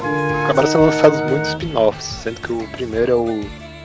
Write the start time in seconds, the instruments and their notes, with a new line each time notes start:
0.00 tuba D3, trombone F4, horn A#4, trumpet G#5
0.53 tuba D#3, trombone D#4, trumpet F#5